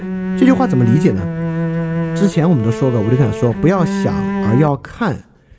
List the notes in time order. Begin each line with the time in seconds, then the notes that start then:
0.00 F#3
1.16 E3
2.32 A3
3.53 G3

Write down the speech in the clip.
这句话怎么理解呢？之前我们都说过，维特根斯坦说不要想而要看。